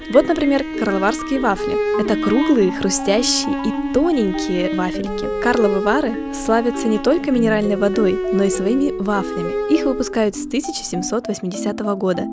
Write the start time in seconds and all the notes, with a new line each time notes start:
0.00 D#4
1.55 G#4
2.05 D#4
2.57 C#4
4.11 D#4
5.05 G#4
6.04 C#4
7.60 F#4
9.12 G#4